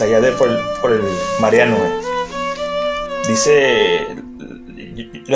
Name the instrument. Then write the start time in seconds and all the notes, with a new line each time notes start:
violin
0.00 D5
1.00 C#5
1.52 A4
2.02 B4
2.31 C#5
2.57 D5
3.08 C#5
3.61 A4